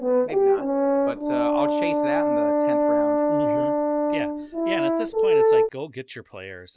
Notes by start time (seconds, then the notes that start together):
0.00 B3
0.31 G4
0.58 C#4
1.15 D4
4.52 E4
5.13 A4